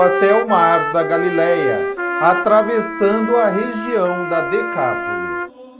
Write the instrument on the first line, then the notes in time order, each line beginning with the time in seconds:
trumpet
0.00 G4
0.48 A4
1.00 G4
1.97 F4
2.45 E4
4.04 F4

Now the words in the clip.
até o mar da Galileia, atravessando a região da Decápole.